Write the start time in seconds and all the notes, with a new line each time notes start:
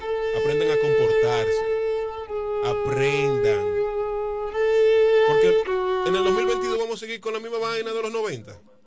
0.00 A4
2.26 G#4
4.52 A4
5.66 F#4